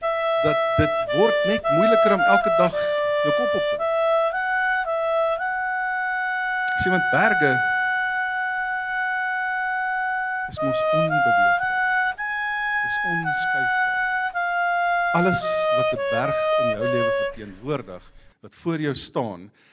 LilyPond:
\new Staff \with { instrumentName = "clarinet" } { \time 4/4 \tempo 4 = 111 e''2 d''4 e''4 | f''8 e''8 d''2 e''4 | fis''4 e''4 fis''2~ | fis''1~ |
fis''2.~ fis''8 dis''8~ | dis''8 f''4 fis''4 gis''4.~ | gis''8 fis''2 f''4.~ | f''8 dis''4 cis''8 dis''4 cis''4 | }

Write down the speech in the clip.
dat dit word net moeiliker om elke dag jou kop op te lig. Ek sê want berge is mos onbeweegbaar. Dis onskuifbaar. Alles wat 'n berg in jou lewe verteenwoordig, wat voor jou staan,